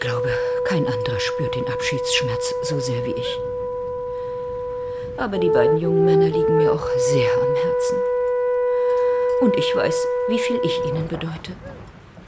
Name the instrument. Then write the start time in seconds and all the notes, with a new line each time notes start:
horn
0.00 B4
5.32 A4
5.82 G4
6.30 A4
6.79 B4